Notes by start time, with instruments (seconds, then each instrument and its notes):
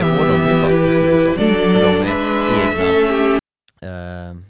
0.00 cello E3, viola B3, violin G4 E5
0.68 viola E4, violin B4
1.33 cello F#3, violin A4 D5
1.40 viola D4
2.04 cello G#3, violin B4 E5
2.72 cello A3, viola C#4, violin A4
3.08 violin G4